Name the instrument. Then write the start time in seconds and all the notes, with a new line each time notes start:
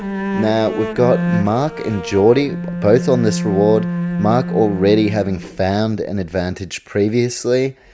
cello
0.00 G3
0.47 A3
0.97 F3
1.46 A#3
2.47 F3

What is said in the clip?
Now, we've got Mark and Geordie both on this reward. Mark already having found an advantage previously.